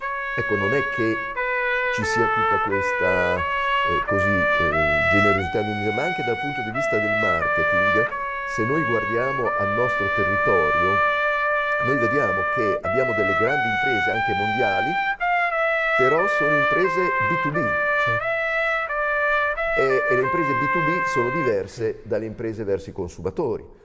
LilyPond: \new Staff \with { instrumentName = "trumpet" } { \time 4/4 \tempo 4 = 89 cis''2 b'4 a'4 | b'4 cis''4 d''4 e''4 | fis''2 e''4 d''4 | cis''2 d''2~ |
d''2. e''4 | fis''4 g''4. f''8 e''4 | d''4 c''4 d''4 e''4 | d''4 e''8 d''8 c''2 | }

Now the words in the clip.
Ecco, non è che ci sia tutta questa eh, così, eh, generosità luminosa, ma anche dal punto di vista del marketing, se noi guardiamo al nostro territorio, noi vediamo che abbiamo delle grandi imprese anche mondiali, però sono imprese B2B. Sì. E, e, le imprese B2B sono diverse dalle imprese verso i consumatori.